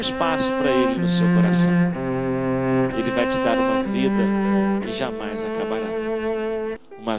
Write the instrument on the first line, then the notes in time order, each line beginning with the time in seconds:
cello
0.01 C4
0.96 F3
1.93 C3
2.91 C4
3.84 G3
4.85 A3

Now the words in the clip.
espaço para Ele no seu coração. Ele vai te dar uma vida que jamais acabará. Uma